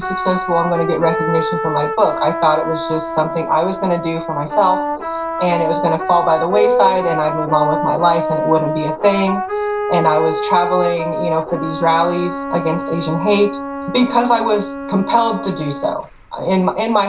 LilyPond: \new Staff \with { instrumentName = "trombone" } { \time 4/4 \tempo 4 = 120 fis'4. g'8 a'2 | e'1~ | e'4 d'4 e'4 d'4 | fis'4 b4 fis'8 e'8 d'4 |
dis'2 e'8 fis'8 gis'4~ | gis'2 dis'4 cis'4~ | cis'1~ | cis'1 | }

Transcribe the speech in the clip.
successful. I'm going to get recognition for my book. I thought it was just something I was going to do for myself, and it was going to fall by the wayside, and I'd move on with my life, and it wouldn't be a thing and I was traveling, you know, for these rallies against Asian hate because I was compelled to do so in in my